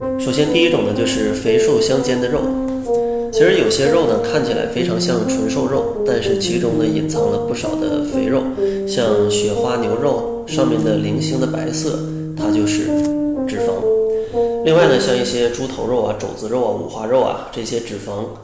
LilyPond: \new Staff \with { instrumentName = "tuba" } { \time 4/4 \tempo 4 = 126 c'4 b4 c'4 a4 | b4 c'4 ais4 a4 | ais2 f4 c'4 | ais8 gis8 g8 f8 dis4 ais4 |
dis'8 d'8 c'4 g4 gis4 | ais2 dis2~ | dis2 dis'4 d'4 | c'8 ais8 a4 ais4 g4 | }